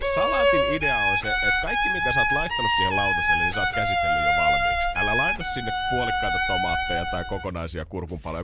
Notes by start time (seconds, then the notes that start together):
0.01 C#5
0.80 G#5
1.24 F#5
1.66 G#5
2.49 A#5
2.90 G#5
3.53 F#5
3.72 F5
4.94 G#5
5.40 F#5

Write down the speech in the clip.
Salaatin idea on se, että kaikki mikä sä oot laittanut siihen lautaselle, niin sä oot käsitellyt jo valmiiksi. Älä laita sinne puolikkaita tomaatteja tai kokonaisia kurkunpaloja.